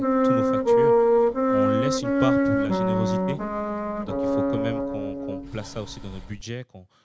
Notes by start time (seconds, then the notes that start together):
0.00 C4
0.64 A#3
1.33 C4
2.01 C#4
2.68 F#3
3.37 G#3
4.06 C#3